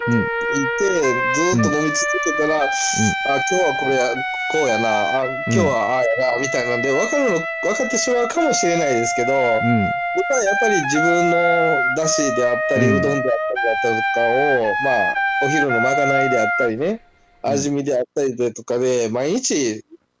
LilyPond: \new Staff \with { instrumentName = "trumpet" } { \time 4/4 \tempo 4 = 115 ais'2 c''4 d''4~ | d''4 g''2. | fis''4 g''4 e''2~ | e''1 |
f''1 | g''8. gis''16 f''2 dis''4~ | dis''2 g''2 | gis''4 g''4 f''2 | }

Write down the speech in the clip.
うん。いて、ずーっと飲み続けたら、あ、今日はこれや、こうやな、あ、今日はああやな、みたいなんで、分かるの、分かってしまうかもしれないですけど、うん。僕はやっぱり自分の出汁であったり、うんうどんであったりだったりとかを、まあ、お昼のまかないであったりね、味見であったりだとかで、毎日